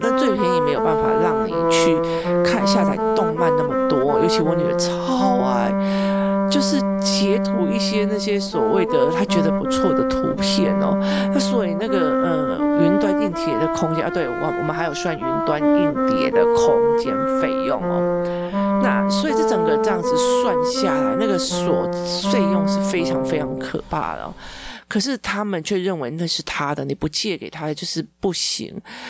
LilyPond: \new Staff \with { instrumentName = "bassoon" } { \time 4/4 \tempo 4 = 81 c'8 b8 a4 e4 f8 g8 | a8 b8 c'8 a8 f4 g4~ | g2.~ g8 a8 | b8 g8 c'4 g2 |
c'4 d'4 e'4 f'4~ | f'8 e'8 d'8 c'8 ais4 c'4 | f4 g4 a4 b4 | c'4 f4 g4 c4 | }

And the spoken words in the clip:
但最便宜没有办法让你去看下载动漫那么多，尤其我女儿超爱。就是截图一些那些所谓的他觉得不错的图片哦，那所以那个呃云端硬碟的空间啊，对，我我们还有算云端硬碟的空间费用哦。那所以这整个这样子算下来，那个所费用是非常非常可怕的哦。可是他们却认为那是他的，你不借给他就是不行。